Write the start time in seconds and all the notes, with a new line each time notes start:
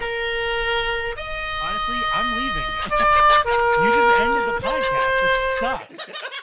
0.00 A#4
1.16 D#5
2.89 D5
3.45 A#4
4.62 C5